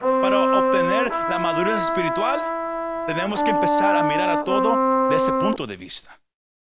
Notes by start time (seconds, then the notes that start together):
0.01 C4
1.09 E4
3.35 D4
4.45 C4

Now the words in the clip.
para obtener la madurez espiritual. Tenemos que empezar a mirar a todo de ese punto de vista.